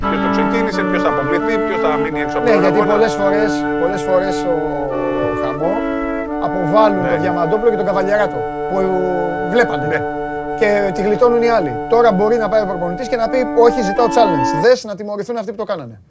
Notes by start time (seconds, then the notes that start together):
0.01 G3 C#4 E4 A4
0.70 F#3 D4 A4 D5
1.05 D3
1.38 A3 E5
1.74 C#4
2.11 D3 D4 F#5
4.89 D4 F#4 D5
5.57 C#4 E4 E5
6.25 D4 F#5
7.69 D3
13.25 D4
13.62 G5
13.93 C#4 E4 A5